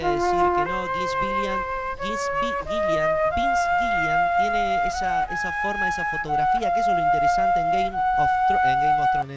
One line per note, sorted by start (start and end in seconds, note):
0.01 0.65 F4
0.65 1.97 C5
1.98 2.63 C#5
2.65 3.30 D#5
3.30 4.92 F5
4.92 5.25 F#5
5.27 6.25 G#5
6.26 6.59 F#5
6.60 7.91 F5
7.91 9.22 F#5